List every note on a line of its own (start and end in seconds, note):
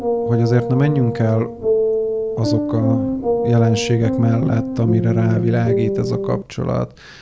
0.00 1.60 A#3
1.61 2.41 A3
2.42 2.79 D4
2.79 3.19 C4
3.22 4.02 A#3
4.03 4.83 C4
4.84 5.64 F3
5.64 6.42 G3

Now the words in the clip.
hogy azért ne menjünk el azok a jelenségek mellett, amire rávilágít ez a kapcsolat.